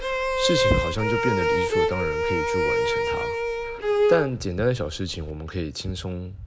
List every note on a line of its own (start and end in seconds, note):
0.00 0.94 C5
0.98 1.69 A#4
1.70 1.90 A4
1.90 3.79 A#4
3.81 4.28 G#4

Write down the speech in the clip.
事情好像就变得理所当然可以去完成它。但简单的小事情，我们可以轻松